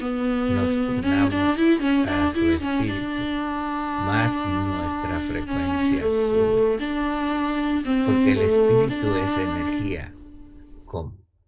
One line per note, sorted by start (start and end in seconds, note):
0.00 1.02 B3
1.02 1.29 C#4
1.31 1.56 D4
1.56 1.79 E4
1.79 2.05 C#4
2.08 2.34 D4
2.34 2.60 E4
2.60 2.86 C#4
2.86 5.47 D4
5.47 5.99 C#4
6.00 6.79 A3
6.79 7.84 D4
7.85 8.35 C4
8.35 8.87 A3
8.89 9.93 D4